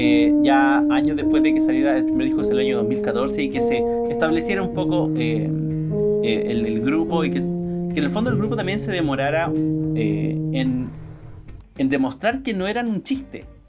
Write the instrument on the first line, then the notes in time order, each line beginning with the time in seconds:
tuba
0.00 D4
1.21 D#4
2.36 G#3
3.55 A#3
4.72 D#3
5.89 G#3
7.07 F3
8.28 C#3
9.43 D#3